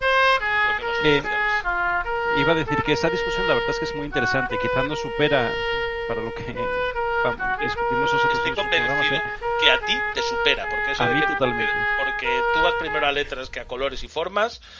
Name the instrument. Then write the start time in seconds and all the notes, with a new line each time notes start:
oboe
0.01 C5
0.40 G#4
0.81 A#4
1.23 G#4
1.63 F4
2.04 A#4
2.66 A4
2.84 A#4
4.11 F#4
4.49 B4
4.89 A#4
6.55 B4
6.94 A#4
7.38 F#4
7.57 G#4
7.76 A#4
8.56 G#4
9.41 A#4
9.81 G#4
10.16 A#4
10.62 G#4
10.99 G4
11.42 G#4
12.24 A#4
12.86 G#4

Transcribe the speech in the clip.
Lo que no son Eh, oficiales. iba a decir que esa discusión la verdad es que es muy interesante. Quizás no supera para lo que vamos, discutimos nosotros Estoy en nuestros programas. convencido ¿eh? que a ti te supera, porque eso A de mí que totalmente. porque tú vas primero a letras que a colores y formas.